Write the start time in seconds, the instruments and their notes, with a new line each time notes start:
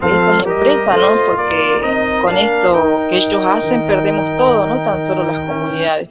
0.00 tuba F3, trombone C4, horn A4, trumpet F5
0.43 tuba G3, trombone G4, horn A#4, trumpet D#5
0.89 tuba A3, trombone F4, horn C5
1.36 tuba A#3, horn A#4, trumpet D5
1.81 tuba C4, trombone D#4, trumpet D#5
2.26 tuba A#3, trombone D4, trumpet F5
2.72 tuba D#4, trombone D#4, trumpet G5
3.63 tuba D#3
5.46 trombone C#4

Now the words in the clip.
de estas empresas, ¿no? Porque con esto que ellos hacen perdemos todo, no tan solo las comunidades,